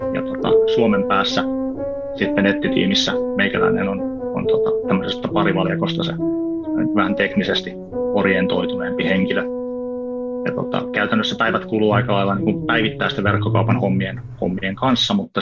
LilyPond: \new Staff \with { instrumentName = "tuba" } { \time 4/4 \tempo 4 = 136 c'4 a4 b4 c'4 | cis'4 d'4 c'4 b4 | a8 b8 c'8 b8 a4 b4 | e2 e'4 dis'4 |
cis'4 fis4 b2~ | b1~ | b2 fis4 b,4 | e8 dis8 cis4 gis,8 a,8 b,4 | }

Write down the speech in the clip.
Ja tota, Suomen päässä sitten nettitiimissä meikäläinen on, on tota, tämmöisestä parivaljakosta se vähän teknisesti orientoituneempi henkilö. Ja tota, käytännössä päivät kuluu aika lailla niin kuin päivittäisten verkkokaupan hommien, hommien kanssa, mutta